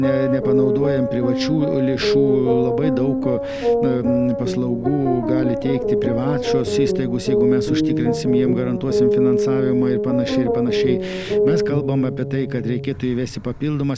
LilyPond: \new Staff \with { instrumentName = "tuba" } { \time 4/4 \tempo 4 = 149 cis'4 gis4 cis'4 c'4 | cis'4 gis4 ais4 c'4 | cis'4 ais4 cis'4 fis4 | fis'8 f'8 dis'8 cis'8 b8 gis8 cis'8 b8 |
ais8 gis8 fis4 gis4 dis4 | ais8 gis8 fis4 gis2~ | gis4 cis'8 c'8 ais8 gis8 fis4 | gis4 cis2. | }